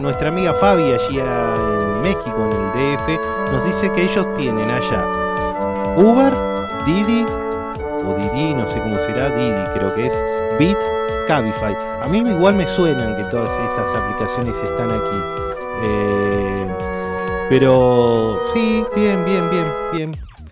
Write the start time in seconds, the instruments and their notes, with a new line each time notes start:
0.00 bassoon G#3, trombone B3, horn B4, oboe E5
1.12 bassoon E3, trombone E4, horn G#4, oboe D5
2.22 bassoon A3, horn A4, oboe C#5
3.35 bassoon G3
4.44 bassoon F#3, trombone D4, oboe D5
5.54 bassoon G3, horn B4, oboe E5
6.67 bassoon A3, trombone C#4, horn A4
7.78 bassoon D3, trombone D4, oboe F#5
8.33 bassoon E3
8.88 bassoon D3, trombone A4, horn D5
9.99 bassoon A3, horn C#5, oboe E5
12.23 bassoon F#3, trombone A#4, oboe F#5
13.34 bassoon B3, trombone F#4, oboe D5
13.89 horn B4
14.44 bassoon E3, trombone G4, oboe E5
15.55 bassoon B3, trombone F#4, oboe D5
16.65 bassoon F#3, horn A#4, oboe C#5
17.78 bassoon B3, horn B4, oboe D#5
18.32 bassoon A#3
18.90 bassoon G#3, trombone G#4, oboe E5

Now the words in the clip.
Nuestra amiga Fabi, allí a- en México, en el DF, nos dice que ellos tienen allá Uber, Didi, o Didi, no sé cómo será, Didi creo que es, Bit, Cabify. A mí igual me suenan que todas estas aplicaciones están aquí. Eh, pero sí, bien, bien, bien, bien.